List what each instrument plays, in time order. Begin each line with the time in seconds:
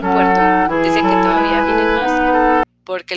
0.00 bassoon F#3, clarinet C#4, oboe A4, flute F#5
0.35 clarinet D#4
0.66 bassoon E3, clarinet E4, oboe G#4, flute G#5
1.02 bassoon F#3, oboe A4
1.35 bassoon G#3, oboe B4
1.66 bassoon A3
2.00 bassoon B3, clarinet D#4, flute F#5
2.33 oboe A4